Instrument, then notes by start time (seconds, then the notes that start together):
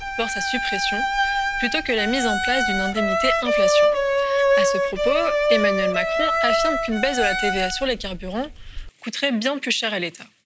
violin
0.00 G5
1.96 F#5
2.95 E5
3.45 D5
3.93 C#5
4.96 D5
5.93 E5
6.91 F#5